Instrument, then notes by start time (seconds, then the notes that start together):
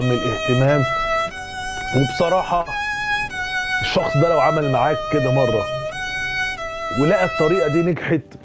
violin
0.00 D#5
0.67 E5
1.30 F#5
2.66 G#5
3.29 F#5
3.98 E5
4.61 D#5
5.91 F#5
6.57 E5